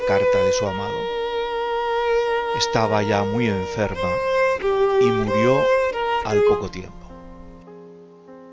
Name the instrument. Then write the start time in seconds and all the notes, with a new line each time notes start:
violin
0.00 B4
0.65 A#4
3.94 C5
4.61 G4
5.27 C5
5.92 A#4
6.29 G#4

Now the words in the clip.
carta de su amado. Estaba ya muy enferma y murió al poco tiempo.